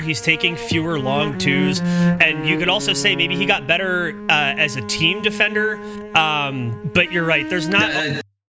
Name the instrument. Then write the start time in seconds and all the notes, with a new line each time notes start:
cello
0.01 A#3
0.89 G#3
1.33 F#3
1.75 F3
2.18 D#3
2.65 C#3
3.55 G#3
7.03 D#4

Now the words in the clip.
He's taking fewer long twos, and you could also say maybe he got better uh, as a team defender. Um, but you're right. There's not. Uh,